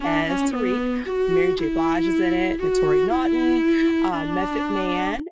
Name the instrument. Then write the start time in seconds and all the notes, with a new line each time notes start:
viola
0.00 D4
0.26 C#4
0.51 B3
1.06 F#4
1.58 E4
2.59 F#4
3.10 E4
4.12 D4